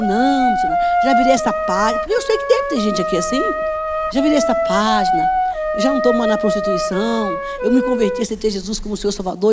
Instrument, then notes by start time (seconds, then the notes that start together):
flute
0.00 F#5
0.69 F5
1.36 D#5
2.09 C#5
2.75 D#5
4.14 E5
4.84 F#5
5.53 D#5
6.91 C#5
7.58 B4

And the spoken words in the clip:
não, já virei essa página. Porque eu sei que deve ter gente aqui assim. Já virei essa página. Já não estou mais na prostituição. Eu me converti a ter Jesus como seu Salvador.